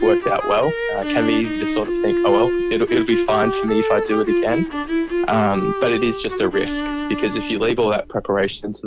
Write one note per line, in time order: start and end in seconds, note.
0.00 0.20 F4
0.22 0.40 G4
0.40 0.60 G#4
0.62 1.02 A#4
1.02 1.42 D4
1.43 1.84 D#4
1.85 2.86 F4
2.88 3.08 E4
3.08 3.27 F4
3.27 3.68 G4
3.68 4.08 A4
4.10 4.26 G4
4.26 4.46 F4
4.48 4.69 E4
4.71 4.88 D4
4.88 5.08 E4
5.10 5.27 F4
5.27 6.29 G4
6.29 6.39 F#4
6.40 6.50 E4
6.51 7.72 D4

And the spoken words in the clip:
worked out well, uh, it can be easy to sort of think, oh, well, it'll, it'll be fine for me if I do it again. Um, but it is just a risk because if you leave all that preparation to